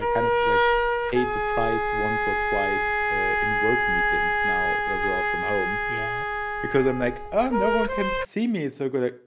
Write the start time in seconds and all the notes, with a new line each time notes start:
0.00 A#4
1.14 G#4
7.50 A#4
7.88 C5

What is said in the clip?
I kind of like paid the price once or twice uh, in work meetings now that we're all from home yeah. because I'm like, oh, no one can see me, so good.